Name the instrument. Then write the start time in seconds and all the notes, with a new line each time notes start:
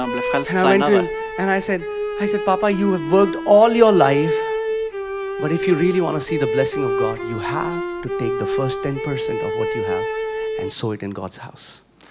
violin
0.02 B4
0.44 A4
1.79 G#4
2.70 E4
3.60 A4
4.91 G4
6.27 A4
6.71 G4
7.17 F4
8.06 G4
8.94 A4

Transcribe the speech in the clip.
Han ble frelst And I went to him and I said, I said, Papa, you have worked all your life, but if you really want to see the blessing of God, you have to take the first 10% of what you have and sow it in God's house.